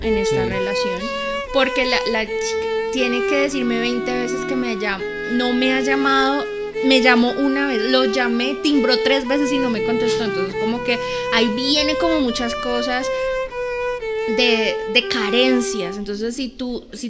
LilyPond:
\new Staff \with { instrumentName = "violin" } { \time 4/4 \tempo 4 = 120 a'4 b'4 cis''4 b'4~ | b'8 a'4. g'4 fis'4~ | fis'2 gis'2~ | gis'4. a'4 g'4.~ |
g'4. a'4 b'4 a'8~ | a'8 g'8 a'8 b'2 c''8~ | c''8 d''4. c''4 b'4 | a'2 g'2 | }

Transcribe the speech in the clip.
en esta relación, porque la, la, chica tiene que decirme 20 veces que me haya, no me ha llamado, me llamó una vez, lo llamé, timbró tres veces y no me contestó. Entonces como que ahí viene como muchas cosas. De, de carencias. Entonces, si tú, si